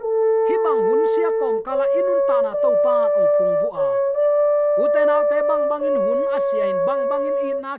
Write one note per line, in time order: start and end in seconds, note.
0.00 1.64 A4
1.68 2.50 C#5
2.51 3.74 D5
3.74 4.14 C#5
4.14 5.79 D5
5.79 7.64 C#5